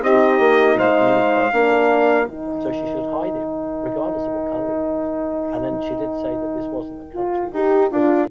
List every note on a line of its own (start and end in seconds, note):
0.00 0.39 C4
0.00 1.50 D#4
0.00 0.76 G4
0.00 0.78 D#5
0.39 0.76 A#3
0.77 1.52 G#3
0.77 1.53 C5
0.77 2.27 F5
1.52 2.27 A#3
1.52 2.27 D4
1.52 8.27 A#4
2.27 7.52 D#3
2.27 7.13 D#4
2.27 8.27 G5
7.13 7.51 F4
7.53 7.90 D#4
7.53 7.90 G4
7.90 8.27 D4
7.90 8.27 F4